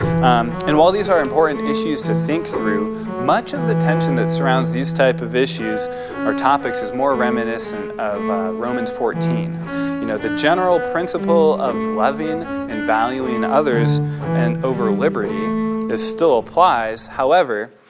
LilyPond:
\new Staff \with { instrumentName = "double bass" } { \time 4/4 \tempo 4 = 118 e4 fis4 gis4 a4 | e8 gis8 a4 fis4 e4~ | e2. b4 | cis'4 b4 a4 gis4 |
a4 b4 e4 cis'4 | d'4 b4 g4 a4 | b8 cis'8 d'4 a4 d4 | e4 g4 a2 | }